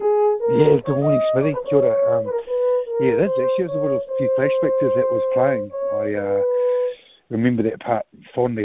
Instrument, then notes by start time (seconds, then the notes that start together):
horn
0.00 G#4
0.40 A#4
0.83 C#5
1.01 D#5
1.41 C#5
1.53 B4
1.64 C#5
2.24 B4
2.32 A#4
2.46 B4
2.86 A#4
3.24 C5
3.65 C#5
4.07 C5
5.69 C#5
6.13 B4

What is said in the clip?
Yeah, good morning, Smithy. Kia ora. Um, yeah, that's actually was a little few flashbacks as that was playing. I uh, remember that part fondly.